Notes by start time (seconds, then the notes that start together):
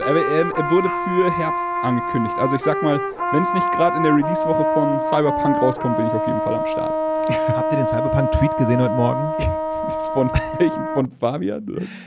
0.00 G4
0.54 F4
2.61 G4
3.18 F4
4.20 D#4
5.23 D4
5.77 D#4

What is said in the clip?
Er, er, er, wurde für Herbst angekündigt. Also ich sag mal, wenn es nicht gerade in der Release-Woche von Cyberpunk rauskommt, bin ich auf jeden Fall am Start. Habt ihr den Cyberpunk-Tweet gesehen heute Morgen? von welchem? Von Fabian?